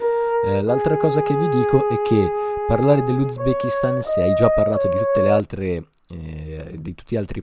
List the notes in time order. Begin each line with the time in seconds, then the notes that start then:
0.00 A#4
0.66 G#4
3.36 C#5
4.06 D#5
4.73 C#5